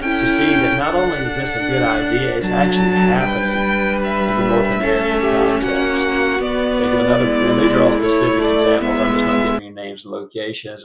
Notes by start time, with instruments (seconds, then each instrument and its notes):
0.00 cello C#4, viola E4, violin A4 G5
0.80 viola D4, cello D4, violin F#5
2.42 cello F#3, violin A5
3.18 cello G3, violin B4 G5
4.03 violin E5
4.80 cello A3, viola C#4, violin A4
5.21 violin G4
5.61 cello A#3, violin F#4 F#5
6.39 cello B3, viola B3, violin D5
7.21 cello G#3, violin E4
7.99 viola A3, cello A3, violin C#5
8.41 violin D5
8.79 cello G#3, viola B3, violin E5